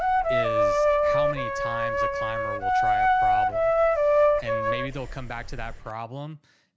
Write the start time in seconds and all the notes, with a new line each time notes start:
0.00 F#5
0.23 E5
0.43 D5
1.35 C#5
2.59 F#5
3.51 E5
3.95 D5
4.45 C#5